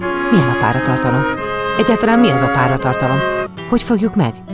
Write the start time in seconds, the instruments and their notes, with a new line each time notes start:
0.00 bassoon C#4, clarinet F4, oboe G#4, flute C#5
0.66 bassoon C4, clarinet D#4, flute D#5
1.05 oboe A#4
1.36 bassoon G#3, clarinet G#4, oboe C5
2.08 bassoon C#4, oboe C#5, flute F5
2.78 bassoon G#3, oboe C5, flute D#5
3.15 clarinet F#4